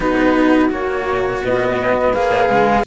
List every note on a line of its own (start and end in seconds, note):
0.00 0.70 B3
0.00 0.69 D#4
0.00 1.41 F#4
0.00 0.71 B4
0.69 1.42 A#3
0.69 2.12 F#4
0.69 1.43 C#5
1.43 2.13 B3
1.43 2.84 B4
1.43 2.14 D#5
2.13 2.49 A#3
2.13 2.84 G#4
2.13 2.84 F5
2.49 2.84 G#3